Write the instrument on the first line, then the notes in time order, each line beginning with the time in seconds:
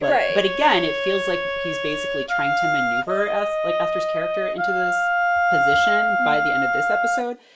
clarinet
0.01 C#5
2.28 F5
3.06 D#5
4.56 F5